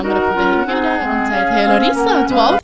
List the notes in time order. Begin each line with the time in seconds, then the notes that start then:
0.00 D#4 F#4 A#4 F#5
0.33 C#4 F4
0.66 C4 D#4 G#4
1.00 G#3 C4
1.30 C#4 F5
1.65 C4
1.94 A#3 A#4 F#5
2.28 G#3 B4 F5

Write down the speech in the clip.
anderen Bude hinterher und sagt, hey Larissa, du auch